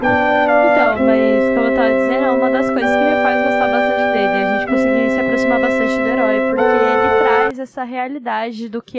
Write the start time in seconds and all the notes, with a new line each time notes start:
0.00 B3 D4 D5 G5
0.47 F5
0.92 C4 G4 C5 E5
2.80 B3 D5 G5
4.67 C4 C5 E5
6.54 B3 A4 F#5
7.05 A3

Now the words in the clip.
Então, mas como eu tava dizendo, é uma das coisas que me faz gostar bastante dele. A gente conseguir se aproximar bastante do herói, porque ele traz essa realidade do que